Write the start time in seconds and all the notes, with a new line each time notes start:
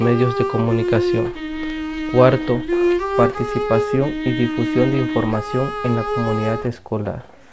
0.00 G4
0.66 F4
1.35 D#4
2.68 F4
2.98 G4
3.34 G#4
4.00 D#4
5.32 G#4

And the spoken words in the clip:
medios de comunicación. Cuarto, participación y difusión de información en la comunidad escolar.